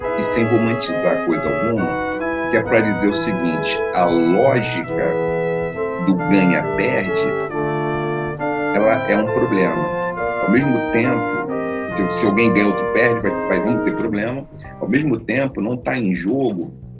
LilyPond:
<<
  \new Staff \with { instrumentName = "trumpet" } { \time 4/4 \tempo 4 = 136 e''2 dis''4 e''4 | fis''4 gis''4 fis''4 gis''4~ | gis''4 fis''2 e''4~ | e''2 f''4 e''4~ |
e''4 d''2 f''4 | g''4 a''2 f''4 | g''4 f''4 dis''2 | d''2 c''4 ais'4 | }
  \new Staff \with { instrumentName = "horn" } { \time 4/4 b'4 cis''4 dis''4 cis''4 | b'1~ | b'2~ b'8 a'8 gis'4~ | gis'4 a'2 ais'4 |
a'8 g'8 f'2 a'4 | c''4. ais'8 c''4 d''4 | ais'2. a'4 | ais'2 gis'2 | }
  \new Staff \with { instrumentName = "trombone" } { \time 4/4 gis'1 | fis'4 e'4 dis'4 e'4~ | e'2 dis'4 b4~ | b4 c'4 d'2 |
cis'4 a2 d'4 | e'4 f'2. | dis'4 f'4 g'4 f'4~ | f'2 dis'2 | }
  \new Staff \with { instrumentName = "tuba" } { \time 4/4 e'8 dis'8 cis'4 c'4 cis'4 | dis'4 e'4 b4 e8 fis8 | gis8 a8 b4 b,4 e4~ | e4 a4 d4 g4 |
a4 d2 d'4 | c'8 ais8 a8 g8 f4 ais4 | dis'4 d'4 c'4 f4 | ais2 c'8 cis'8 dis'4 | }
>>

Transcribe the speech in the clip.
e sem romantizar coisa alguma, que é para dizer o seguinte: a lógica do ganha-perde, ela é um problema. Ao mesmo tempo, se alguém ganha, outro perde, vai, vai, vamos ter problema. Ao mesmo tempo, não está em jogo